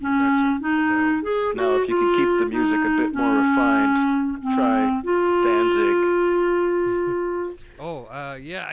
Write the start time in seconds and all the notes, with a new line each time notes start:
0.00 C#4
0.60 D#4
1.22 G#4
1.55 F#4
1.87 F4
2.50 D#4
3.11 C#4
4.41 C4
5.04 F4